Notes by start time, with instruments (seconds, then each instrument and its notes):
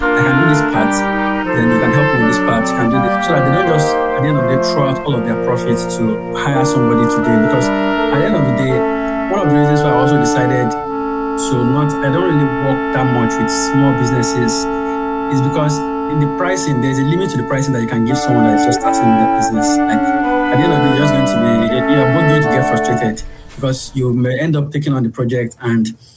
0.00 bassoon A#3, clarinet D4, oboe F4, flute A#4
0.34 bassoon A3
0.73 bassoon G3, oboe G4
1.07 clarinet D#4
1.43 bassoon F3, oboe A4, flute C5
2.15 bassoon F#3, clarinet D4, flute D5
2.55 clarinet C4
2.91 bassoon G3, clarinet A#3, oboe G4
3.25 bassoon F3
3.63 bassoon D#3, flute C5
4.31 bassoon F3, clarinet A3, oboe F4
5.06 bassoon A#2, clarinet F3, flute A#4
6.49 bassoon A#3, clarinet D4, flute D5
7.21 bassoon A3, oboe A#4, flute E5
7.59 bassoon G3
7.95 bassoon A3
8.30 bassoon G3
8.65 bassoon A3, clarinet C#4, oboe A4
9.38 bassoon D3, clarinet D4, flute F#5
10.84 bassoon A3, clarinet C#4, flute E5
18.06 bassoon D4, clarinet D4, flute F#5
18.78 bassoon C#4, clarinet E4, flute G5
19.50 clarinet D4, bassoon D4, flute F#5
19.89 bassoon C#4
20.22 bassoon B3, oboe B4
20.60 bassoon A3
20.96 bassoon G3, flute E5
21.68 bassoon A3, clarinet C#4, oboe A4
22.38 bassoon D3, clarinet A3, flute F#5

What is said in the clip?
I can do this part, then you can help me with this part, you can do this. So that they don't just at the end of the day throw out all of their profits to hire somebody to do it. Because at the end of the day, one of the reasons why I also decided so not I don't really work that much with small businesses is because in the pricing there's a limit to the pricing that you can give someone that is just starting their business. Like at the end of the day, you're just going to be you're both going to get frustrated because you may end up taking on the project and